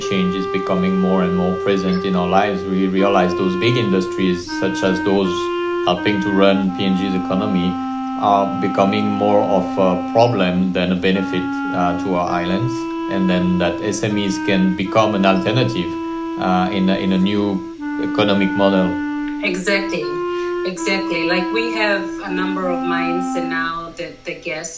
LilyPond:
\new Staff \with { instrumentName = "clarinet" } { \time 4/4 \tempo 4 = 81 g'1 | f'2 dis'4 f'4 | dis'8. cis'16 c'2.~ | c'2. cis'4~ |
cis'8 e'2~ e'8 dis'4 | e'1 | d'2~ d'8 e'8 f'4 | e'2 d'8 c'4. | }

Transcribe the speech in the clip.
change is becoming more and more present in our lives, we realize those big industries, such as those helping to run PNG's economy, are becoming more of a problem than a benefit uh, to our islands, and then that SMEs can become an alternative uh, in, a, in a new economic model. Exactly. Exactly. Like we have a number of minds and now the, the guests.